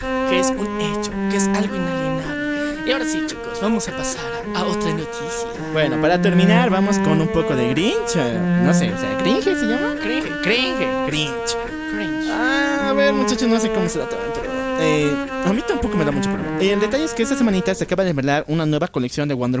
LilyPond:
\new Staff \with { instrumentName = "cello" } { \time 4/4 \tempo 4 = 108 c'4 gis4 g4 c'4 | d'4 dis'4 ais4 c'8 ais8 | gis4 ais4 dis4 f4 | g4 a4 ais4 f4 |
c'4 d'4 dis'8 d'8 c'4 | ais4 dis'2 gis4 | a4 ais4 c'4 cis'8 c'8 | ais8 gis8 g8 dis8 gis8 ais8 cis'8 ais8 | }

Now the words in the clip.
Que es un hecho, que es algo inalienable. Y ahora sí, chicos, vamos a pasar a otra noticia. Bueno, para terminar, vamos con un poco de Grinch. eh, no sé, o sea, ¿Gringe se llama? Cringe. Cringe, Grinch. Cringe. A ver, muchachos, no sé cómo se la toman, pero eh, a mí tampoco me da mucho problema. El detalle es que esta semanita se acaba de revelar una nueva colección de Wonder